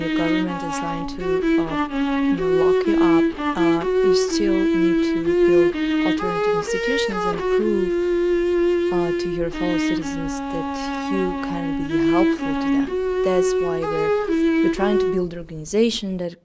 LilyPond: \new Staff \with { instrumentName = "viola" } { \time 4/4 \tempo 4 = 126 dis'4 cis'4. fis'8 e'8 d'8 | cis'4 fis'4 e'4 d'8 e'8 | fis'4 e'2 f'4 | dis'4 gis'4 ais'4 gis'8 fis'8 |
f'1 | dis'4 cis'2.~ | cis'4 e'4 cis'4 fis'4~ | fis'4 gis'4 e'4 fis'4 | }